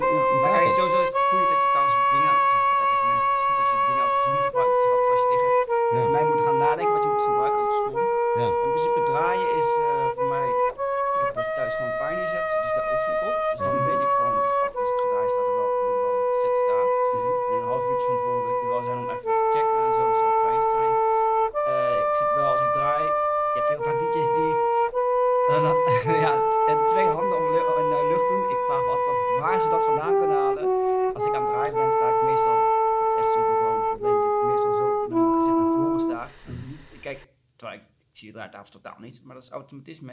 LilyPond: \new Staff \with { instrumentName = "saxophone" } { \time 4/4 \tempo 4 = 53 c''4 cis''2. | b'4 ais'4 gis'4 ais'4~ | ais'4 b'8 cis''8 dis''2 | cis''4 b'2.~ |
b'4 a'2 d''4~ | d''4 ais'4 b'4 a'4 | b'2 a'8 g'8 fis'8 gis'8 | a'2 gis'4 e'4 | }